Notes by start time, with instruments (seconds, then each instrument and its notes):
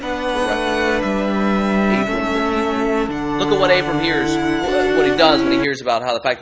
0.00 cello B3, viola D4, violin B4 F#5
0.49 cello A3
1.01 cello G3, violin E5
2.05 cello A3, viola C#4, violin A4
3.08 cello D3, viola D4, violin F#5
4.13 viola E4
4.65 cello D4, viola F#4
5.19 cello C#4, viola E4